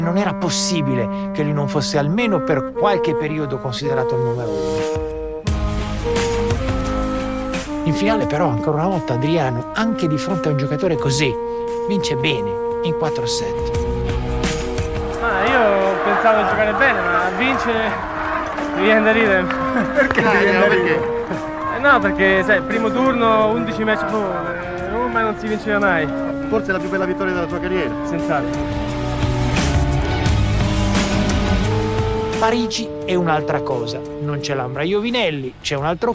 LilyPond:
\new Staff \with { instrumentName = "bassoon" } { \time 4/4 \tempo 4 = 55 g2 c'8 ais8 gis8 ais8 | dis4 gis8 ais8 c'4 d'4 | dis'4 c'4 ais2~ | ais4 dis2.~ |
dis8 dis'8 d'8 c'4 ais4 dis'8 | d'8 c'4 e'4 f'4 cis'8~ | cis'8 d'2.~ d'8 | g4 a4 d2 | }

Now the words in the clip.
non era possibile che lui non fosse almeno per qualche periodo considerato il numero uno. In finale però ancora una volta Adriano, anche di fronte a un giocatore così, vince bene in 4 set. Ma io pensavo di giocare bene, ma vincere mi viene da ridere. Perché? Ah, no, perché? Eh no, perché sai, primo turno 11 match point, Roma non si vinceva mai. Forse è la più bella vittoria della tua carriera. Senz'altro. Parigi è un'altra cosa, non c'è l'Ambra Iovinelli, c'è un altro